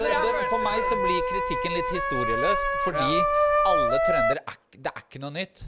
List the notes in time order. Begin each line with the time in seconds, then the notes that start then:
0.03 B4
1.93 C#5
2.92 D5
3.89 E5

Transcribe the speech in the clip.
Det, det, for meg så blir kritikken litt historieløst, fordi alle trender er, Det er ikke noe nytt.